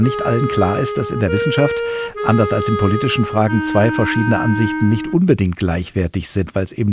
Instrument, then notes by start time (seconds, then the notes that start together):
clarinet
0.01 G#4
1.25 A#4
2.14 G#4
3.45 D#4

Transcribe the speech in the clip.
nicht allen klar ist, dass in der Wissenschaft, anders als in politischen Fragen, zwei verschiedene Ansichten nicht unbedingt gleichwertig sind, weil es eben